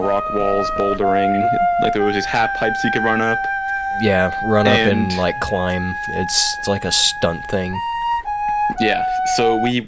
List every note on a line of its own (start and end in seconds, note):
0.00 0.97 D#5
1.00 1.97 F5
1.98 4.88 G5
4.88 7.73 G#5
7.73 8.21 A#5
8.24 8.73 G#5
8.75 9.72 F#5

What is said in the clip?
rock walls, bouldering. Like there was these half pipes you could run up. Yeah, run up and, And- like climb. It's it's like a stunt thing. Yeah. So we